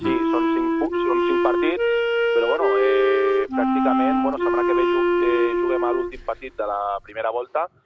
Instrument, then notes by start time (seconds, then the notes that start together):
clarinet
0.00 E4
0.89 F4
1.75 A#4
2.59 G4
3.48 C4
4.36 F4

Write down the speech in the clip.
Sí, són 5, són 5 partits, però bueno, eh, pràcticament, bueno, setmana que ve ju eh, juguem a l'últim partit de la primera volta